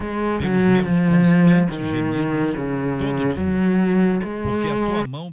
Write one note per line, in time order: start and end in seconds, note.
0.00 0.42 G#3
0.43 0.83 F#3
0.83 1.67 F3
1.69 2.54 D#3
2.56 3.36 C#3
3.36 4.20 F#3
4.23 5.06 G#3